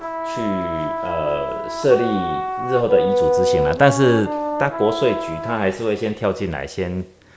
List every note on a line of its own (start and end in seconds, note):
0.00 1.87 E4
1.89 2.83 F#4
2.84 3.76 B3
3.76 4.23 C#4
4.24 4.69 D4
4.69 5.63 E4